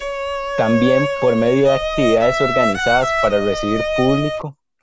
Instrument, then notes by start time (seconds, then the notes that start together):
violin
0.00 C#5
1.65 D#5
2.20 E5
2.74 F#5
3.02 E5
3.29 D#5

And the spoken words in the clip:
también por medio de actividades organizadas para recibir público